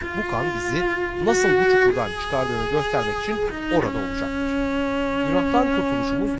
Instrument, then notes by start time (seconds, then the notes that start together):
cello
0.01 F4
1.27 F#4
1.90 G#4
3.50 D#4
3.83 C#4